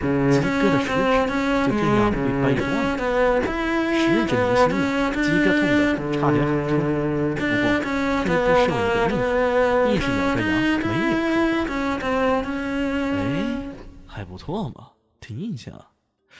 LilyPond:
\new Staff \with { instrumentName = "cello" } { \time 4/4 \tempo 4 = 140 cis4 cis'4 c'4 cis'4 | gis4 cis4 cis'4 b4 | e'2 b4 cis'4 | d'2 d2~ |
d4~ d16 d'4 cis'4 b8.~ | b16 ais4 b2 cis'8.~ | cis'16 dis'4 e'2 cis'8. | c'4 cis'2. | }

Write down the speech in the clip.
鸡哥的食指就这样被掰断了，十指连心呢。鸡哥痛的差点喊出来，不过他也不失为一个硬汉，硬是咬着牙没有说话。哎，还不错嘛，挺硬气啊。